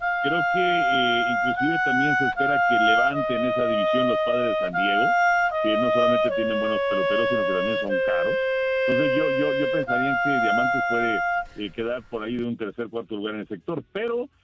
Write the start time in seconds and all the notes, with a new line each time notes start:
0.00 F5
1.55 F#5
2.35 F5
3.12 D#5
4.72 F5
5.50 D#5
6.29 C#5
7.87 C5
9.86 F5